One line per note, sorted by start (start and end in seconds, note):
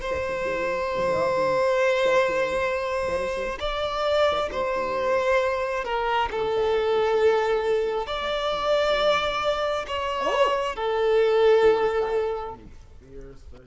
0.00 3.58 C5
3.59 4.49 D5
4.51 5.84 C5
5.84 6.28 A#4
6.31 8.06 A4
8.06 9.85 D5
9.87 10.75 C#5
10.75 12.55 A4